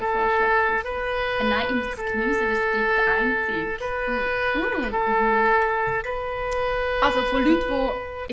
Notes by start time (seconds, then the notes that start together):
0.00 A4
0.84 B4
1.97 A4
3.80 B4
4.92 A4
6.04 B4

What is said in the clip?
Ich habe ein schlechtes Gewissen. Äh, Nein, ich muss das geniessen, das bleibt einzig. Also von Leuten, die